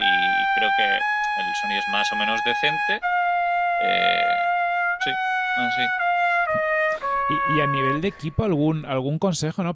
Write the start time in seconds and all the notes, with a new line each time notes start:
0.00 G5
0.98 G#5
3.02 F5
5.00 F#5
5.99 F5
6.46 D#5
7.01 C#5